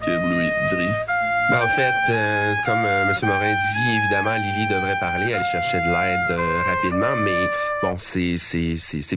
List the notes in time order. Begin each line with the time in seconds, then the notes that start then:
0.00 D#5
1.07 F5
1.60 G5
2.12 G#5
2.65 F5
3.21 G5
3.74 G#5
4.24 G5
5.32 F5
6.37 C5
6.90 D5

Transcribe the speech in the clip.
que vous lui diriez? Ben, en fait, euh, comme euh, M. Morin dit, évidemment, Lily devrait parler, aller chercher de l'aide euh, rapidement, mais bon, c'est c'est c'est